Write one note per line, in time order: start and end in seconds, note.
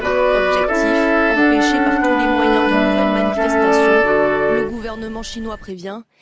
0.00 0.67 B3
0.00 0.68 F#4
0.00 0.67 B4
0.00 0.68 D5
0.67 1.34 C#4
0.67 1.33 E4
0.67 2.00 A4
0.67 1.35 E5
1.33 3.33 D4
1.33 1.67 D4
1.33 2.69 F#5
1.69 2.00 C#4
2.00 2.33 B3
2.00 3.36 B4
2.36 2.69 A3
2.69 3.36 G3
2.69 3.65 E5
3.34 4.01 A3
3.34 4.01 C#4
3.34 4.70 A4
3.65 4.65 D5
4.01 4.68 D3
4.01 4.71 F#4